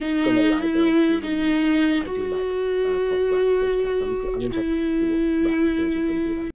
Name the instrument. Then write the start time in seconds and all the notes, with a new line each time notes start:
viola
0.01 D#4
0.60 E4
1.22 D#4
2.06 F#4
4.51 E4